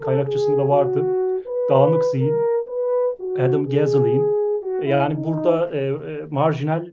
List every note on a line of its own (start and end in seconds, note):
0.00 0.24 A4
0.24 0.69 G#4
0.69 1.42 F#4
1.45 2.17 B4
2.17 2.65 A#4
2.67 3.15 B4
3.19 3.65 F#4
3.65 4.62 G#4
4.62 4.85 F#4
4.85 5.10 E4
5.14 5.62 D#4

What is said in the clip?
kaynakçasında da vardı. Dağınık Zihin, Adam Gazelin. E, yani burada e, e, marjinal